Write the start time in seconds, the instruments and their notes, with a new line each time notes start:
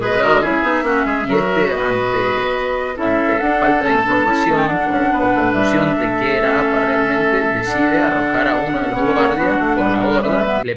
0.00 bassoon G#3, clarinet G#4, oboe B4, flute D#5
0.21 clarinet F#4, oboe A#4
0.41 bassoon C#4, clarinet E4, oboe G#4, flute E5
0.62 bassoon B3, clarinet D#4
0.82 bassoon A#3, clarinet C#4, oboe F#4
1.05 bassoon G#3, oboe G#4
1.28 bassoon F#3, clarinet F#4, oboe A#4
1.67 bassoon B3, oboe B4, flute D#5
2.95 bassoon C#4, clarinet E4, oboe A4, flute E5
3.39 clarinet D4, bassoon D4, flute F#5
3.79 bassoon A3, clarinet C#4, flute A5
4.04 bassoon B3, clarinet D4
4.25 bassoon C#4, clarinet E4
4.47 bassoon A3, clarinet C#4
4.57 flute G5
4.66 bassoon D4, clarinet D4, flute F#5
4.91 bassoon C#4
5.12 bassoon B3, oboe B4
5.34 bassoon A3
5.52 bassoon G3, flute E5
5.96 bassoon A3, oboe A4
6.37 clarinet C#4
7.65 clarinet D4, bassoon D4, flute F#5
8.07 bassoon D3
8.49 bassoon D4
8.72 bassoon C#4
8.92 bassoon B3, clarinet C#4, oboe C#5
9.15 bassoon A#3
9.36 bassoon B3, clarinet D4, oboe F#4
9.59 bassoon A3
9.76 bassoon G3, oboe B4
10.00 oboe A#4
10.22 clarinet C#4, oboe B4, flute E5
10.44 clarinet B3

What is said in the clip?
volador, y este ante, ante falta de información o, o, confusión de qué era APA realmente, decide arrojar a uno de los guardias por la borda y le